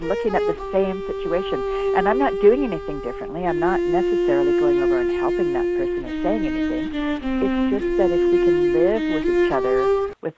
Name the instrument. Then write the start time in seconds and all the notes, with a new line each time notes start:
viola
0.02 A#4
0.28 G#4
0.58 G4
3.45 F4
6.05 D#4
6.92 D4
7.21 C4
7.79 F4
8.94 D#4
9.23 F4
9.51 G4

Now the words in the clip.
looking at the same situation. And i'm not doing anything differently. I'm not necessarily going over and helping that person or saying anything. It's just that if we can live with each other with